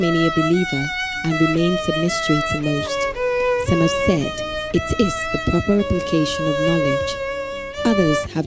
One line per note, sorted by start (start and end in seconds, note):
0.00 0.52 E5
0.52 1.30 F#5
1.30 1.56 E5
1.56 2.07 D#5
2.07 2.60 E5
2.63 2.87 D#5
2.87 3.13 C#5
3.15 3.65 B4
3.65 4.18 C#5
4.20 4.73 D#5
4.74 5.78 E5
5.78 7.73 C#5
7.73 8.26 D5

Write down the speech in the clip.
many a believer and remains a mystery to most. Some have said it is the proper application of knowledge. Others have